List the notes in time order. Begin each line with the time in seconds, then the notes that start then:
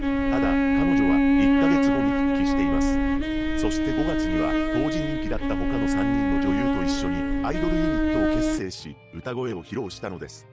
0.00 C#4
3.20 D#4
5.40 C#4
7.52 D#4